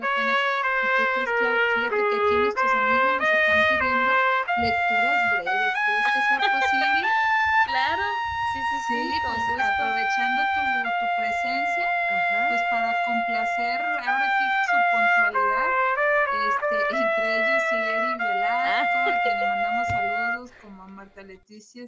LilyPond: \new Staff \with { instrumentName = "trumpet" } { \time 4/4 \tempo 4 = 94 cis''4 c''4 ais'4 gis'4 | c''4 dis''4 c''4 f''4~ | f''8 fis''8 gis''4 g''4 a''4 | ais''2. g''4~ |
g''4 f''2.~ | f''2 g''4 f''4 | c''4 d''8 cis''8 d''8 e''4.~ | e''8 f''2.~ f''8 | }